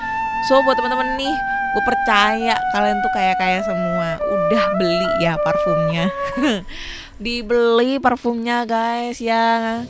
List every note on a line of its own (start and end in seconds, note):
0.00 1.19 A5
1.23 2.38 G5
2.38 3.57 F#5
3.57 4.16 E5
4.18 4.73 D5
4.73 5.33 E5
5.34 5.93 D5
5.95 6.54 C#5